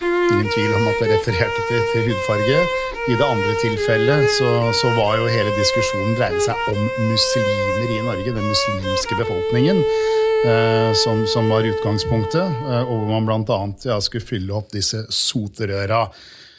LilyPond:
\new Staff \with { instrumentName = "violin" } { \time 4/4 \tempo 4 = 143 f'4 ais'4. a'8 ais'4~ | ais'4 c''2 ais'4~ | ais'4 gis'2 ais'4 | c''2. gis'8 ais'8 |
c''1 | cis''4 c''8 ais'8 a'2~ | a'1~ | a'1 | }